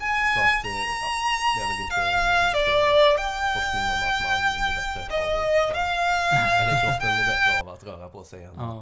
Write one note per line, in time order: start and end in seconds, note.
0.00 0.64 G#5
0.64 1.90 A#5
1.90 2.53 F5
2.53 3.17 D5
3.17 5.09 G5
5.10 5.73 D#5
5.73 7.00 F5
7.00 7.61 G5